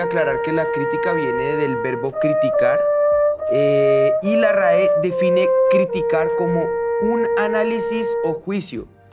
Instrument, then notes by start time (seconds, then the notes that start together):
horn
0.00 A#4
2.12 D#5
2.53 D5
3.38 D#5
4.23 D5
5.08 C5
5.88 A#4